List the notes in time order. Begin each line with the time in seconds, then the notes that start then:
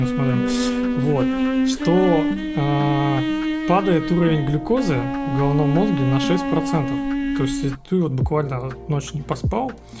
0.00 B3
1.15 C4
1.79 D4
2.36 D#4
4.75 C#4